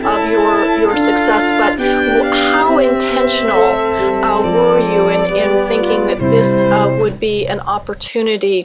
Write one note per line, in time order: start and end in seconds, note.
0.00 0.90 C#4
0.00 0.89 E4
0.00 1.75 A4
0.00 0.88 A5
0.88 1.77 D4
0.88 1.77 F4
0.88 1.77 F5
1.75 2.65 B3
1.75 2.66 D4
1.75 3.51 G4
1.75 2.22 G5
2.22 2.65 F5
2.65 3.09 C4
2.65 5.28 C4
2.65 4.41 E5
3.09 3.52 B3
3.51 3.96 A3
3.51 5.28 A4
3.97 4.42 G3
4.42 5.28 F3
4.42 6.19 D5
5.28 6.17 G3
5.28 6.16 B3
5.28 5.75 G4
5.75 6.16 F4
6.16 7.08 C3
6.16 7.07 G3
6.16 7.04 E4
6.16 7.07 C5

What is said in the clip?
of your your success. But w- how intentional uh, were you in in thinking that this uh, would be an opportunity